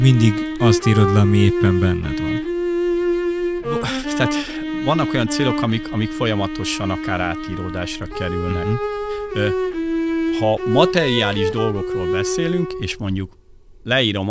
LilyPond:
\new Staff \with { instrumentName = "viola" } { \time 4/4 \tempo 4 = 148 dis'4. f'8 g'4 f'4~ | f'4 dis'4 f'2~ | f'4 ais8 c'8 d'4 dis'4~ | dis'4 d'4 dis'2~ |
dis'1 | gis'2. fis'4 | e'2 fis'4 b'4 | a'8 g'8 fis'2. | }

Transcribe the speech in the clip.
mindig azt írod le, ami éppen benned van? Tehát vannak olyan célok, amik, amik folyamatosan akár átíródásra kerülnek. Uh-huh. Ha materiális dolgokról beszélünk, és mondjuk leírom